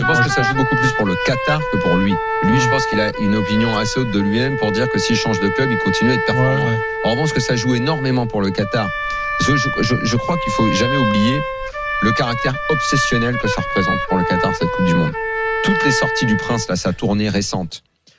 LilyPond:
\new Staff \with { instrumentName = "oboe" } { \time 4/4 \tempo 4 = 115 fis'8 g'8 a'4 b'8 c''8 b'4 | a'2 b'2 | a'1~ | a'1~ |
a'8 d''2. c''8~ | c''2~ c''8 d''4 cis''8 | d''4. cis''16 b'16 cis''4 a'4 | b'4 a'2. | }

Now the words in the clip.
Je pense Moi, que ça joue beaucoup plus pour le Qatar que pour lui. Lui, Mm. je pense qu'il a une opinion assez haute de lui-même pour dire que s'il change de club, il continue à être performant. Ouais. Ouais. En revanche, que ça joue énormément pour le Qatar. Je, je crois qu'il faut jamais oublier le caractère obsessionnel que ça représente pour le Qatar cette Coupe du Monde. Toutes les sorties du Prince, là, sa tournée récente.